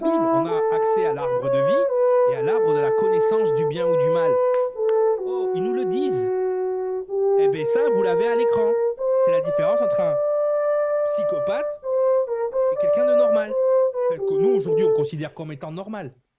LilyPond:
\new Staff \with { instrumentName = "horn" } { \time 4/4 \tempo 4 = 127 e'4 a'4. b'8 cis''4 | b'4 a'2. | b'2 a'4 fis'4~ | fis'2. g'4 |
ais'2. c''4 | d''1~ | d''4 c''4 ais'8 c''8 d''4~ | d''8 c''4 b'8 g'4 a'4 | }